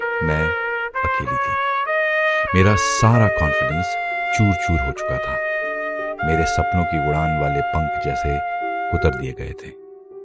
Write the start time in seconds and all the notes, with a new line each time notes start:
0.00 A#4
0.93 C5
1.25 C#5
1.86 D#5
2.47 C#5
3.12 D#5
3.70 F5
4.95 D#5
6.17 F5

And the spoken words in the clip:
मैं अकेली थी। मेरा सारा कॉन्फिडेंस चूर चूर हो चुका था। मेरे सपनों की उड़ान वाले पंख जैसे कुतर दिए गए थे।